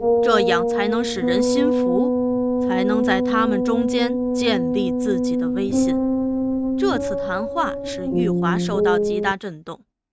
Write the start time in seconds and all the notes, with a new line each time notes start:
0.00 A#3
1.19 B3
5.71 C4
6.92 C#4
8.11 F3
8.71 G#3